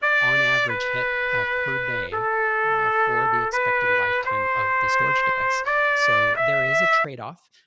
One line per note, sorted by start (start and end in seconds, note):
0.02 0.69 D5
0.69 2.10 B4
2.12 3.52 A4
3.52 4.23 B4
4.24 5.65 C5
5.65 6.35 D5
6.36 7.05 E5